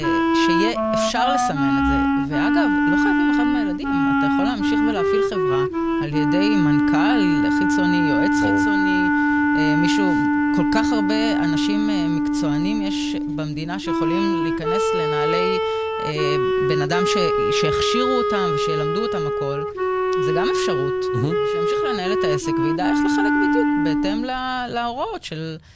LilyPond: \new Staff \with { instrumentName = "clarinet" } { \time 4/4 \tempo 4 = 79 e'4 a8 b8 cis'4 d'4~ | d'4 cis'4 d'8 g'8 fis'8 e'8 | d'1~ | d'1~ |
d'2~ d'16 e'4 a'8.~ | a'4~ a'16 fis'4 gis'4.~ gis'16~ | gis'2 fis'2 | gis'4 fis'8 e'8 d'2 | }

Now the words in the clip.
שיהיה אפשר לסמן את זה. ואגב, לא חייבים אחד מהילדים. אתה יכול להמשיך ולהפעיל חברה על ידי מנכ"ל חיצוני, יועץ בוא. חיצוני, אה, מישהו, כל כך הרבה אנשים אה, מקצוענים יש במדינה שיכולים להיכנס לנעלי אה, בן אדם ש... שהכשירו אותם ושילמדו אותם הכל. זה גם אפשרות, mm-hmm. ושימשיך לנהל את העסק וידע איך לחלק בדיוק בהתאם להוראות של